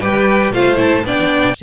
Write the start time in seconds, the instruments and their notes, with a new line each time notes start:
0.00 cello G3, viola G4, violin B4 G5
0.52 cello A3, viola F4, violin C5 F5
0.76 viola E4, violin A5
1.04 cello B3, viola D4, violin D5 G5